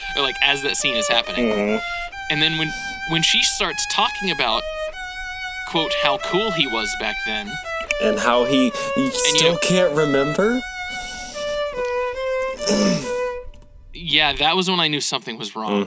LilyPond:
\new Staff \with { instrumentName = "violin" } { \time 4/4 \tempo 4 = 143 g''2 d''4 dis''4 | f''4 g''2.~ | g''8. gis''2 dis''4 fis''16~ | fis''4.~ fis''16 d''4 e''4 fis''16~ |
fis''8. g''4 fis''8 e''8 d''8. cis''16 d''16~ | d''8. cis''4 b'4 d''4 e''16~ | e''8. fis''2~ fis''16 d''4 | b'4 c''4 d''4 b'4 | }